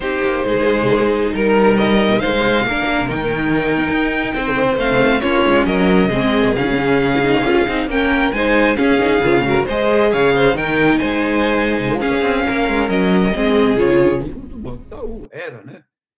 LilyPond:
<<
  \new Staff \with { instrumentName = "violin" } { \time 4/4 \tempo 4 = 135 c''2. ais'4 | dis''4 f''2 g''4~ | g''2~ g''8. f''4 cis''16~ | cis''8. dis''2 f''4~ f''16~ |
f''4.~ f''16 g''4 gis''4 f''16~ | f''4.~ f''16 dis''4 f''4 g''16~ | g''8. gis''2~ gis''16 f''4~ | f''4 dis''2 cis''4 | }
  \new Staff \with { instrumentName = "violin" } { \time 4/4 g'4 gis'2 ais'4~ | ais'4 c''4 ais'2~ | ais'4.~ ais'16 c''2 f'16~ | f'8. ais'4 gis'2~ gis'16~ |
gis'4.~ gis'16 ais'4 c''4 gis'16~ | gis'4~ gis'16 ais'8 c''4 cis''8 c''8 ais'16~ | ais'8. c''2~ c''16 gis'4 | ais'2 gis'2 | }
  \new Staff \with { instrumentName = "viola" } { \time 4/4 dis'1~ | dis'2 d'4 dis'4~ | dis'2~ dis'8. c'4 cis'16~ | cis'4.~ cis'16 c'4 cis'4~ cis'16~ |
cis'16 dis'8 f'8 dis'8 cis'4 dis'4 cis'16~ | cis'16 dis'8 f'8 fis'8 gis'2 dis'16~ | dis'2. cis'4~ | cis'2 c'4 f'4 | }
  \new Staff \with { instrumentName = "cello" } { \time 4/4 c'8 ais8 gis2 g4~ | g4 gis4 ais4 dis4~ | dis8. dis'4 c'4 a4 ais16~ | ais16 gis8 fis4 gis4 cis4~ cis16~ |
cis8. cis'8 c'8 ais4 gis4 cis'16~ | cis'8. cis4 gis4 cis4 dis16~ | dis8. gis2~ gis16 cis'8 c'8 | ais8 gis8 fis4 gis4 cis4 | }
>>